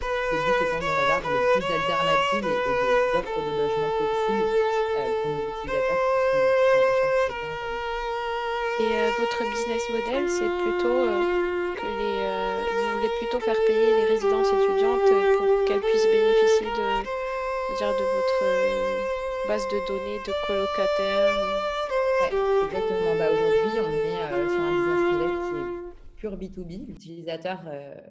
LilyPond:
\new Staff \with { instrumentName = "violin" } { \time 4/4 \tempo 4 = 74 b'4 cis''8 b'8 cis''4 b'4 | a'2. c''4~ | c''4 ais'2.~ | ais'8 f'2 ais'4.~ |
ais'8 a'4 g'2 a'8~ | a'8 ais'8 c''2.~ | c''4 d''2 c''8 g'8 | a'2 f'2 | }